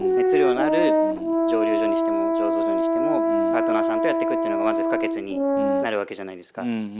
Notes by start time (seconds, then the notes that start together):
0.00 F#4
0.56 D#4
1.16 E4
5.28 C#4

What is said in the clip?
熱量のある蒸留所にしても醸造所にしても、パートナーさんとやっていくっていうのがまず不可欠になるわけじゃないですか、